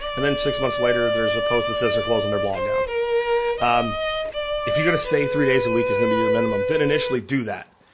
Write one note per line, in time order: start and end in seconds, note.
0.00 2.50 D5
2.54 2.87 C5
2.87 3.57 A#4
3.57 4.29 D#5
4.33 5.04 D5
5.04 7.16 B4